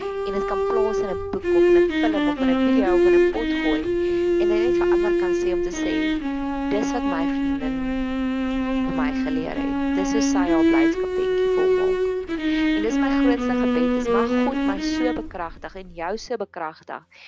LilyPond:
\new Staff \with { instrumentName = "viola" } { \time 4/4 \tempo 4 = 126 g'2. f'4 | dis'8 d'8 c'4 f'4 dis'4 | f'1 | dis'4 cis'2. |
c'1 | cis'2 e'4 fis'4~ | fis'4.~ fis'16 e'16 dis'4 cis'4 | b4. ais8 b8 cis'8 dis'4 | }